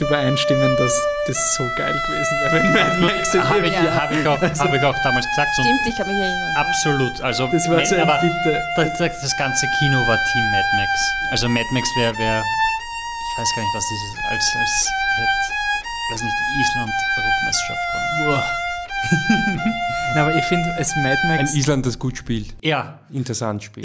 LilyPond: \new Staff \with { instrumentName = "violin" } { \time 4/4 \tempo 4 = 89 d''2 e''2~ | e''2~ e''8. f''8 g''8 gis''16~ | gis''8. g''2 f''4~ f''16~ | f''4.~ f''16 g''2~ g''16~ |
g''4 ais''4 a''4 ais''4~ | ais''4 gis''4 g''4 gis''8 ais''8 | gis''4 g''4 f''2 | g''4 f''2 g''4 | }